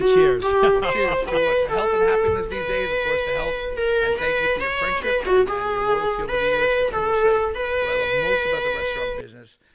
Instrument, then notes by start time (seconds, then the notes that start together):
viola
0.00 F#4
0.42 G4
0.83 C5
1.27 B4
1.68 A4
2.51 B4
3.76 A#4
4.18 B4
4.60 C#5
5.02 B4
5.25 F#4
5.46 G#4
6.28 B4
6.91 A4
7.54 B4